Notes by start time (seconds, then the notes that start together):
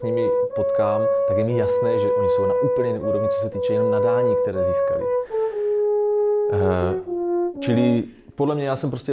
0.00 B4
0.50 C#5
1.48 B4
3.00 C#5
3.52 B4
4.52 C#5
5.00 B4
5.30 A4
5.51 G#4
6.77 F#4
7.06 F4
7.53 C#4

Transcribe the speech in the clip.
nimi potkám, tak je mi jasné, že oni jsou na úplně jiné úrovni, co se týče jenom nadání, které získali. Uh, čili podle mě já jsem prostě